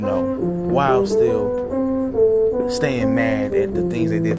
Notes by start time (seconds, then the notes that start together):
0.02 C4
0.40 F3
0.86 G3
1.09 A3
1.26 B3
1.70 C4
2.13 A3
2.51 B3
2.98 C4
3.50 G3
3.73 F3
3.94 E3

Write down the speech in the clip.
know, while still staying mad at the things they did